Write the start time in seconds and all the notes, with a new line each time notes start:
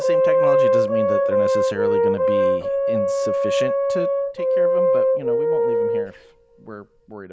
0.00 C5
0.87 C#5
1.30 C5
1.75 A#4
2.17 C5
2.61 C#5
4.36 C5
5.22 A#4